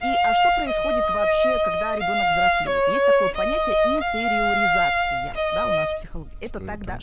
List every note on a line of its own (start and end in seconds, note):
0.00 0.66 F5
0.66 1.99 D#5
1.99 2.66 F5
2.66 3.32 C#5
3.35 4.00 D#5
4.00 5.33 F5
5.35 6.02 D#5